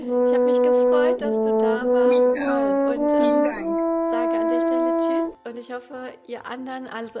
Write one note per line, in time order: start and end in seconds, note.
0.00 1.18 B3
1.20 1.79 A3
1.79 2.37 B3
2.37 2.95 C#4
2.95 3.53 D4
3.55 5.32 E4